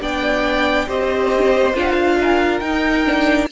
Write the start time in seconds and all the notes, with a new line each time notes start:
0.00 B3 D4 D5 G5
0.87 C4 G4 C5 D#5
1.74 D4 F4 F5
2.20 A#4
2.59 D#4 G5
3.06 D4